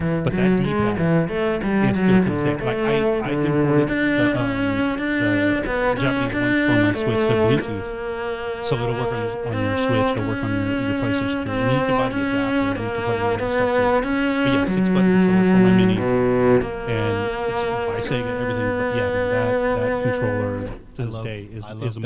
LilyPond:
\new Staff \with { instrumentName = "cello" } { \time 4/4 \tempo 4 = 93 e8 fis8 gis8 e8 a8 g8 fis8 d8 | a4 d4 d'8. cis'4 d'16~ | d'8. b8 cis'8 d'4 a4 ais16~ | ais2~ ais8. c'4 cis'16~ |
cis'4.~ cis'16 c'4 cis'4 ais16~ | ais8. b4 cis'4 fis4~ fis16~ | fis8. b,4 ais2~ ais16 | b1 | }